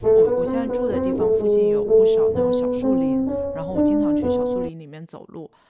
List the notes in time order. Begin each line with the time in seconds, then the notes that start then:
0.03 A3
0.26 B3
0.46 C4
0.68 B3
0.93 C4
1.18 A3
1.38 G#3
1.87 A3
2.35 B3
2.81 C4
3.26 C#4
3.75 D4
4.22 B3